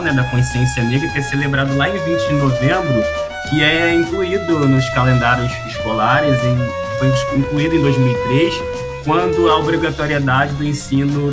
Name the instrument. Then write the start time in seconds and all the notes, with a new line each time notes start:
violin
0.00 G#5
1.66 C#5
2.48 D5
3.29 F#5
4.11 E5
5.74 D5
6.56 C#5
7.39 B4
9.06 A4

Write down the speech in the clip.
né, da consciência negra que é celebrado lá em 20 de novembro, que é incluído nos calendários escolares em foi incluído em 2003, quando a obrigatoriedade do ensino